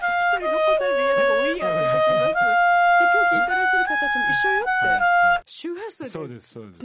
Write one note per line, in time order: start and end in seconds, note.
0.00 0.38 F5
0.40 0.78 D#5
0.78 1.55 C#5
1.58 2.34 D#5
2.34 3.48 F5
3.48 3.86 F#5
3.86 4.63 G#5
4.64 4.99 F#5
4.99 5.37 F5